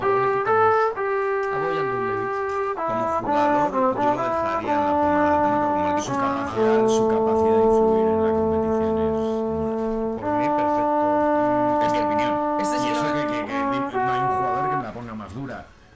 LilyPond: \new Staff \with { instrumentName = "trombone" } { \time 4/4 \tempo 4 = 129 g'4 a'4 g'2~ | g'2 e'4 d'4 | c'8 d'8 e'4 d'2~ | d'4 cis'4 a2~ |
a1~ | a2 d'2~ | d'1~ | d'4 cis'4 fis'2 | }